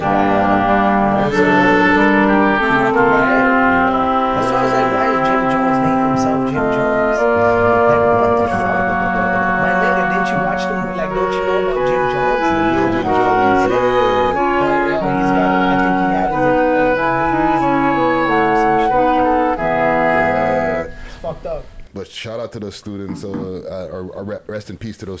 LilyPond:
<<
  \new Staff \with { instrumentName = "flute" } { \time 4/4 \tempo 4 = 92 g'2 a'4 ais'4 | a'4 g'2.~ | g'2 dis''4 d''4~ | d''4 cis''2.~ |
cis''2 gis''2 | fis''4 gis''2 fis''4~ | fis''2 gis''2 | fis''2 e''2 | }
  \new Staff \with { instrumentName = "oboe" } { \time 4/4 d'2 a'4. g'8~ | g'8 f'4. e'2~ | e'2 f'2~ | f'4 fis'2.~ |
fis'4 ais'4 b'2 | ais'4 dis''4 cis''8 gis'8 ais'4~ | ais'4 b'2 cis''4~ | cis''4 b'8 a'8 gis'2 | }
  \new Staff \with { instrumentName = "clarinet" } { \time 4/4 ais2 d'2 | c'1~ | c'2. ais4~ | ais1~ |
ais4 fis'2 e'4 | fis'2 f'4 cis'4~ | cis'4 dis'4 e'2~ | e'4 dis'4 b2 | }
  \new Staff \with { instrumentName = "bassoon" } { \time 4/4 g,4 g4 fis4 g4 | a8 ais8 c'2.~ | c'2 a4 ais4~ | ais4 fis2.~ |
fis2 b4 e'4 | dis'8 cis'8 b4 cis'4 fis4~ | fis4 b4 e'8 dis'8 cis'8 b8 | a4 b4 e2 | }
>>